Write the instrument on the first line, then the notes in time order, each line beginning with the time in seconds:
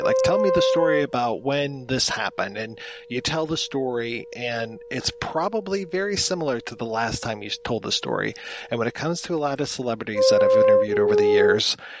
horn
0.00 C5
1.07 A#4
10.14 C5
10.88 G#4